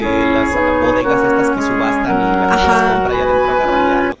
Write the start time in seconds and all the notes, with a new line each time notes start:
0.00 C#4 E4 G#4 C#5
0.50 B3 D#4
1.03 A#3 C#4 F#4
1.54 G#3 G#4
2.05 F#3 A#4 F#5
2.56 F#4
3.09 B3 B4 G#5
3.61 C#4 F4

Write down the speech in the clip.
de las bodegas estas que subastan y la gente las compra y adentro agarran ya lo